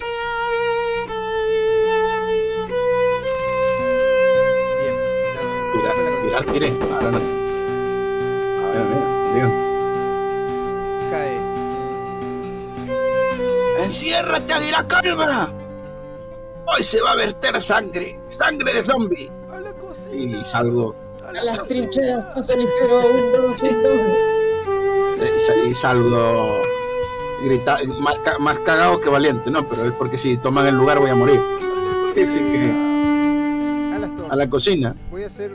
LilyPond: \new Staff \with { instrumentName = "violin" } { \time 4/4 \tempo 4 = 56 ais'4 a'4. b'8 c''4~ | c''4 b'4 g'2~ | g'1 | c''8 b'8 c''2.~ |
c''1~ | c''4 b'4 a'4 g'8 a'8 | b'2 a'2~ | a'8 g'4 fis'8 d'2 | }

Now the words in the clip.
Bien. Tirar, la tirar, tiré. Ahora no. A ver, mira, digo. Cae. ¡Enciérrate, Águila Calva! Hoy se va a verter sangre, sangre de zombie. ¡A la Y salgo, A las trincheras, paso ligero, un, dos, un, dos. eh, y sa- y salgo grita, más, más cagado que valiente, ¿no? Pero es porque si toman el lugar voy a morir. ¡A la que- cocina! A la cocina. voy a hacer.